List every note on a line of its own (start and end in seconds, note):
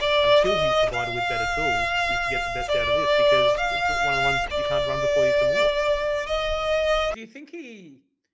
0.00 0.44 D5
0.44 0.89 D#5
0.92 2.68 F5
2.68 3.57 D5
3.57 4.46 F5
4.50 6.26 D5
6.26 7.14 D#5